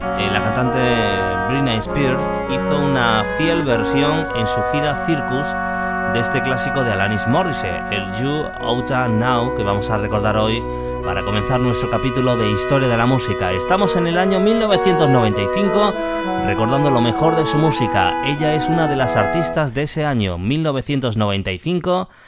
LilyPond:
<<
  \new Staff \with { instrumentName = "flute" } { \time 4/4 \tempo 4 = 98 fis'2. gis'4 | ais'4 b'4 cis''4 dis''4 | cis''1~ | cis''2 b'2~ |
b'2 dis''2~ | dis''2. e''4 | fis''4 dis''4 e''8 fis''8 gis''4 | fis''8 gis''16 a''16 gis''4 fis''4 e''4 | }
  \new Staff \with { instrumentName = "oboe" } { \time 4/4 cis'4 dis'2 cis'4~ | cis'4 gis'4 fis'2~ | fis'1~ | fis'1~ |
fis'2 b'2~ | b'1 | cis''4 b'2. | cis''4 b'4. a'8 gis'4 | }
  \new Staff \with { instrumentName = "clarinet" } { \time 4/4 ais2. gis4 | fis4. d'8 cis'4 b4 | ais1~ | ais2 dis'2~ |
dis'2 fis'2~ | fis'2. gis'4 | fis'2 e'2~ | e'2 dis'4 b4 | }
  \new Staff \with { instrumentName = "bassoon" } { \time 4/4 fis4 dis2 f4 | fis4 gis4 ais4 b4 | fis1~ | fis2 b,2~ |
b,1~ | b,2 b8 ais8 gis4 | ais4 b8 a8 gis8 fis8 e4 | a4 b4 b,4 e4 | }
>>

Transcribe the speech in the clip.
eh, la cantante Britney Spears hizo una fiel versión en su gira Circus de este clásico de Alanis Morissette, el You Outa Now, que vamos a recordar hoy para comenzar nuestro capítulo de Historia de la Música. Estamos en el año 1995 recordando lo mejor de su música. Ella es una de las artistas de ese año 1995,